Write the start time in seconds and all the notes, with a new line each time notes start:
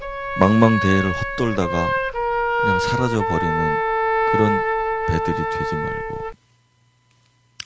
0.00 C#5
1.60 C5
2.13 A#4
3.18 A4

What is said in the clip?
망망대해를 헛돌다가 그냥 사라져 버리는 그런 배들이 되지 말고